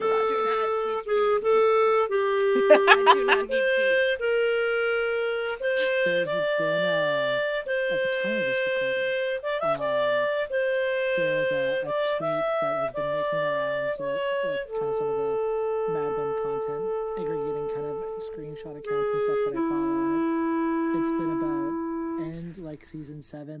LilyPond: \new Staff \with { instrumentName = "clarinet" } { \time 4/4 \tempo 4 = 86 a'4. gis'8 a'4 g'4~ | g'4 c''4 ais'2 | c''4 d''2 c''4~ | c''4. d''16 e''16 d''4 c''4~ |
c''4 d''8 e''4 d''4. | cis''4 a'2.~ | a'2. gis'4 | e'1 | }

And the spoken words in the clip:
to Roger. Do not teach Pete anything. I do not need Pete. There's been a at the time of this recording, um, there was a, a tweet that has been making the rounds with with kind of some of the Mad Men content, aggregating kind of screenshot accounts and stuff that I follow, and it's it's been about end like season seven,